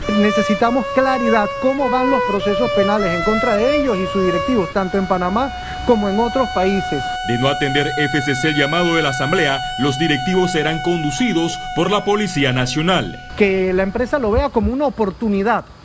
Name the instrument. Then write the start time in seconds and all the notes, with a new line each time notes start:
violin
0.02 D5
0.63 C#5
1.79 B4
2.39 D5
2.98 E5
3.57 D5
3.86 C#5
4.76 F#5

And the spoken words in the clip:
Necesitamos claridad cómo van los procesos penales en contra de ellos y sus directivos, tanto en Panamá como en otros países. De no atender FCC el llamado de la Asamblea, los directivos serán conducidos por la Policía Nacional. Que la empresa lo vea como una oportunidad